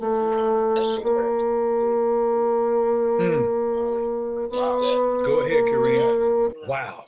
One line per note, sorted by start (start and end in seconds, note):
0.00 1.00 A3
1.02 4.49 A#3
4.49 5.49 B3
5.49 6.49 A#3